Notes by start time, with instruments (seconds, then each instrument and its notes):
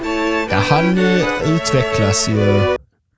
0.00 cello A3, viola E4, violin C#5 A5
0.46 cello B3, viola D4, violin B4 G5
0.70 cello C#4, viola E4
0.94 cello D4, viola F#4, violin A4 F#5
1.20 viola G#4, violin B4
1.39 cello A3, viola A4, violin C#5 E5
2.30 cello B3, viola F#4, violin D5
2.37 violin B4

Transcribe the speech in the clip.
ja, han eh, utvecklas ju